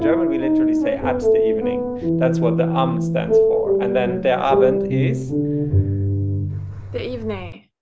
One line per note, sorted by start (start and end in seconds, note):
0.00 0.40 E4
0.40 0.81 D#4
0.81 1.01 C#4
1.03 1.21 B3
1.21 1.61 A3
1.61 2.01 B3
2.01 3.23 E3
3.28 3.65 A3
3.65 4.05 G3
4.05 4.46 F#3
4.50 4.89 G3
4.89 5.29 C3
5.29 5.70 D3
5.70 6.52 G2